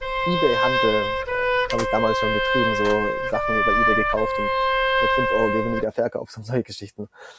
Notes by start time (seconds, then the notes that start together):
0.00 C5
1.27 B4
1.69 C5
3.33 D5
4.16 C5